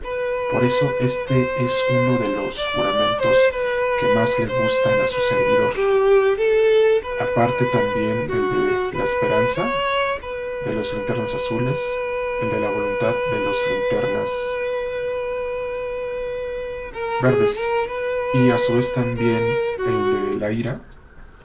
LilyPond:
\new Staff \with { instrumentName = "violin" } { \time 4/4 \tempo 4 = 94 b'2 c''2 | d''4 c''8 b'4. c''4 | b'4 g'4 a'4 b'4~ | b'4 fis'4 b'4 cis''4 |
b'1~ | b'1~ | b'2~ b'8 ais'8 gis'8 ais'8 | b'2 ais'4 fis'4 | }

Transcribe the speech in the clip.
Por eso este es uno de los juramentos que más le gustan a su servidor aparte también del de la esperanza, de los linternas azules, el de la voluntad de los linternas verdes y a su vez también el de la ira